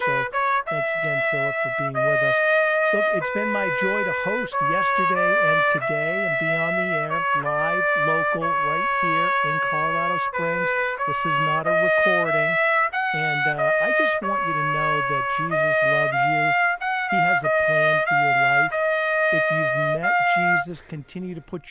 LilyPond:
\new Staff \with { instrumentName = "trumpet" } { \time 4/4 \tempo 4 = 93 b'8 cis''8 e''2 dis''4~ | dis''4 b'2 cis''4 | d''4 e''2 cis''8 d''8~ | d''4 cis''2. |
b'4 cis''4 dis''4 e''4 | fis''4 dis''4 cis''2 | dis''4 f''4 fis''8 f''8 dis''4 | f''4 dis''2 f''4 | }